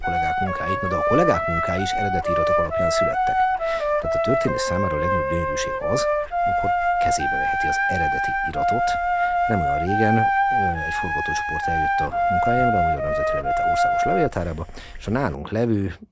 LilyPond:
\new Staff \with { instrumentName = "flute" } { \time 4/4 \tempo 4 = 134 fis''4 cis''4 d''4 e''4 | fis''4 d''4 e''4 fis''4 | e''8 d''8 e''4 c''2~ | c''4 d''4 f''2 |
g''2. f''4~ | f''2 g''2 | gis''2 g''4 f''4~ | f''4 dis''4 f''2 | }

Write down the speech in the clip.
kollégák munkáit, na de a kollégák munkái is eredeti iratok alapján születtek. Tehát a történész számára a legnagyobb gyönyörűség az, amikor kezébe veheti az eredeti iratot. Nem olyan régen egy forgatócsoport eljött a munkahelyemre, a Magyar Nemzeti Levéltár országos levéltárába, és a nálunk levő